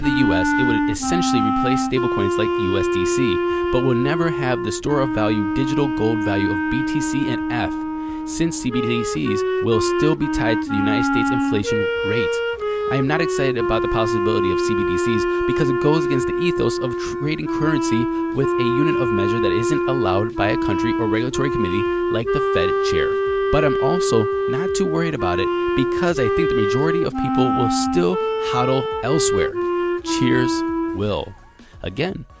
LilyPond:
\new Staff \with { instrumentName = "clarinet" } { \time 4/4 \tempo 4 = 62 d'4 c'4 f'2~ | f'4 dis'2.~ | dis'4 gis'8 fis'8 f'8 dis'8 cis'4 | ais'4 gis'8 fis'8 f'2~ |
f'2 e'4 f'4~ | f'4 e'4 f'4 g'4~ | g'2 f'4 g'4 | c'4 a'4 g'8 f'8 e'4 | }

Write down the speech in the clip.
the US, it would essentially replace stablecoins like USDC, but will never have the store of value digital gold value of BTC and ETH, since CBDCs will still be tied to the United States inflation rate. I am not excited about the possibility of CBDCs because it goes against the ethos of trading currency with a unit of measure that isn't allowed by a country or regulatory committee like the Fed chair. But I'm also not too worried about it because I think the majority of people will still hodl elsewhere. Cheers, Will. Again,